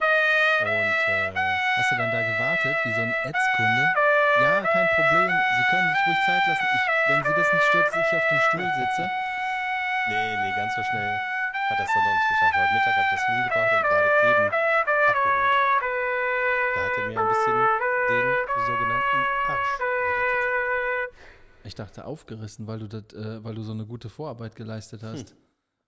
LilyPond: \new Staff \with { instrumentName = "trumpet" } { \time 4/4 \tempo 4 = 91 dis''4 e''4 fis''4 e''4~ | e''4 fis''4 d''4 e''4 | fis''4 g''4 fis''8 e''8 d''4 | e''4 fis''2.~ |
fis''4. g''8 a''4 g''4 | fis''8 e''8 d''4 e''8 d''8 cis''4 | b'2 a'4 b'4 | cis''2 b'2 | }